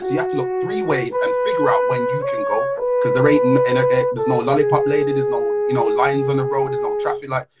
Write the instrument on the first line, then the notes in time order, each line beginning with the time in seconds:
horn
0.00 F#4
1.11 B4
2.21 C#5
2.78 B4
4.16 A4
4.43 G#4